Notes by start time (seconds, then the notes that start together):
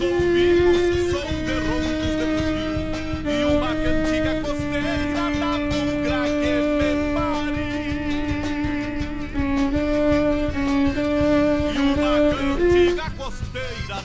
0.00 F4
1.22 D#4
3.24 D4
3.63 D#4
4.45 D4
9.34 C#4
9.72 D4
10.53 C#4
10.95 D4
11.75 C#4
11.96 D4
12.38 C#4
12.58 F4